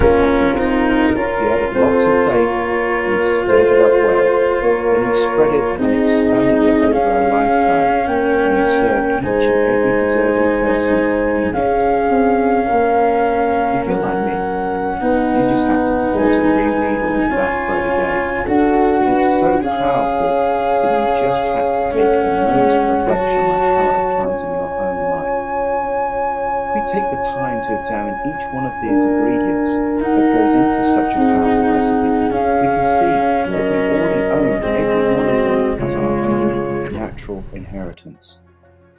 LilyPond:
<<
  \new Staff \with { instrumentName = "flute" } { \time 4/4 \tempo 4 = 52 ais'4. c''8 cis''4 c''4 | cis''4 dis''4 f''4 g''4 | gis''2 f''2 | fis''2 gis''2 |
fis''4 f''2 fis''4 | a''4 gis''2.~ | gis''2 fis''2 | f''4 dis''2 cis''4 | }
  \new Staff \with { instrumentName = "horn" } { \time 4/4 f'4 ais'8 a'8 ais'4 c''4 | ais'4 gis'2 ais'4 | c''2 gis'4 ais'4~ | ais'4 b'2 cis''4 |
a'8 b'8 cis''2.~ | cis''1~ | cis''4 ais'2 gis'4~ | gis'4 ais'4 gis'8 fis'8 f'4 | }
  \new Staff \with { instrumentName = "cello" } { \time 4/4 cis'8 dis'8 f'2.~ | f'4 dis'4 cis'2 | dis'2 cis'2~ | cis'4 dis'2 f'4 |
fis'4 gis'2 cis'4 | fis'4 f'2.~ | f'2 dis'2 | cis'2 c'4 gis4 | }
  \new Staff \with { instrumentName = "tuba" } { \time 4/4 ais8 c'8 cis'8 c'8 ais4 a4 | ais4 c'4 cis'4 ais4 | gis2 cis'8 c'8 ais4 | fis4 b4 gis4 cis'4 |
d'4 cis'2 a8 gis8 | fis4 cis'2.~ | cis'4 d'4 dis'4 c'4 | cis'4 fis4 gis4 cis4 | }
>>